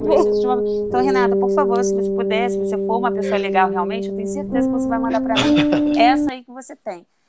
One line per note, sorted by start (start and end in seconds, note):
0.00 0.90 G#3
0.91 4.49 G3
4.51 5.40 C4
5.41 6.29 D4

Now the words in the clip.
preciso de uma. Então, Renata, por favor, se você puder, se você for uma pessoa legal realmente, eu tenho certeza que você vai mandar para mim essa aí que você tem.